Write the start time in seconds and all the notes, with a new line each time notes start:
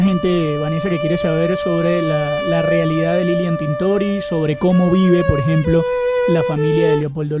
0.00 D5
4.70 C#5
5.64 B4
6.55 A4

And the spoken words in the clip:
gente, Vanessa, que quiere saber sobre la, realidad de Lilian Tintori, sobre cómo vive, por ejemplo, la familia de Leopoldo